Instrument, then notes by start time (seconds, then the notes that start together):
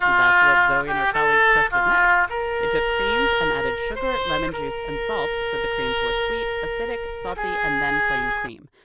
oboe
0.00 F4
0.87 G4
1.13 A4
1.71 F4
2.29 A#4
3.95 C5
4.52 A#4
7.36 G#4